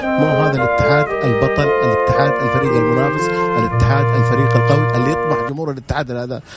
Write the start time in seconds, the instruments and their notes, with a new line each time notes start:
0.00 tuba C4, trombone C4, horn D#5, trumpet G5
0.30 tuba G#3
0.56 tuba A#3, trombone F4, horn D5, trumpet F5
0.80 tuba A3
1.06 tuba G3, trombone G4, horn A#4, trumpet D#5
1.61 tuba A3, trombone F4, horn C5
2.11 tuba A#3, trumpet D5
2.38 horn A#4
2.64 tuba D#3, trombone G4, trumpet C5
3.14 tuba F3, trombone F4, horn A4
3.70 tuba A#2, horn A#4, trumpet D5
4.98 tuba A#3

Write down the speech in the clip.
مو هذا الاتحاد البطل الاتحاد الفريق المنافس الاتحاد الفريق القوي اللي يطمح جمهور الاتحاد لهذا